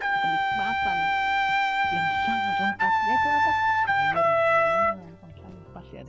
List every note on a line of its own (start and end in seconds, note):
0.00 2.75 G5
2.78 3.87 A5
3.87 4.14 G5
4.14 4.97 E5